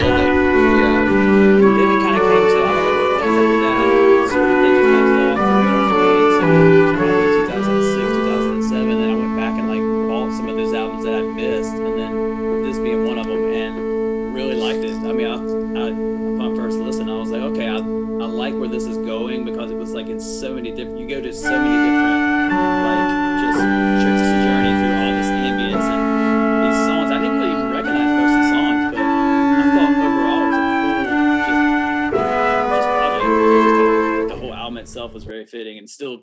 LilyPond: <<
  \new Staff \with { instrumentName = "trumpet" } { \time 4/4 \tempo 4 = 56 b'4. cis''8 d''4 cis''4 | b'4 d''4 b'8 cis''8 e''4~ | e''1~ | e''1~ |
e''1 | fis''4 a''4 g''2 | e''2 fis''4 a''4~ | a''8 g''8 fis''4 e''8 d''8 c''4 | }
  \new Staff \with { instrumentName = "viola" } { \time 4/4 fis'4 g'4 a'8 b'8 a'8 g'8 | fis'4 b'8 a'8 g'8 a'8 b'4 | a'1~ | a'1~ |
a'1~ | a'2 b'2 | a'1~ | a'2 b'4 a'4 | }
  \new Staff \with { instrumentName = "clarinet" } { \time 4/4 d'4. e'8 fis'4 e'4 | d'8 cis'8 b16 cis'16 d'4. g'4 | cis'1~ | cis'1~ |
cis'1 | d'1 | cis'2 d'4 e'8 d'8 | e'4 d'4 b4 e'4 | }
  \new Staff \with { instrumentName = "double bass" } { \time 4/4 b8 a8 g4 fis8 gis8 a8 ais8 | b8 a8 g8 fis8 e8 fis8 g8 a8~ | a1~ | a1~ |
a1 | d'4 fis4 g2 | a2 d'4 cis'4~ | cis'4 d'4 gis4 a4 | }
>>